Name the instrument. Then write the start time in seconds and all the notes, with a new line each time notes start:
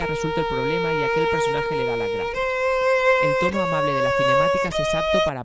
violin
0.00 A#4
2.34 C5
3.52 C#5
4.71 D#5